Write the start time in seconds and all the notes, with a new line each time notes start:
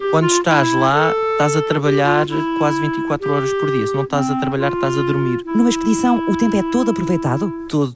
0.00 G4
0.20 F4
0.45 E4
0.91 A4
1.83 G4
2.03 F4
2.27 E4
3.19 G4
4.08 C4
4.57 F4
5.43 E4